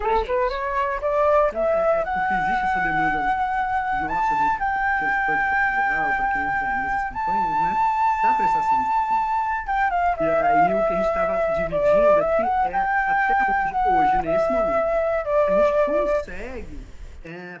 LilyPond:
\new Staff \with { instrumentName = "flute" } { \time 4/4 \tempo 4 = 118 a'8 b'8 cis''4 d''4 e''4 | fis''1 | a''4 g''2.~ | g''2 a''2~ |
a''2. g''8 f''8 | e''8 f''8 e''2 d''4 | e''8 fis''8 g''2 fis''4 | e''2 d''2 | }